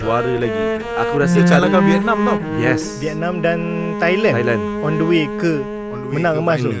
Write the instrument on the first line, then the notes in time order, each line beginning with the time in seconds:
cello
0.01 A#3
0.42 A3
0.80 A#3
1.22 F3
1.62 G3
2.02 G#3
2.40 D#3
2.83 G#3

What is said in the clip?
Juara lagi. Aku rasa Dia kalahkan Vietnam tau. Yes. Vietnam dan Thailand, Thailand. on the way ke On the way Menang emas tu.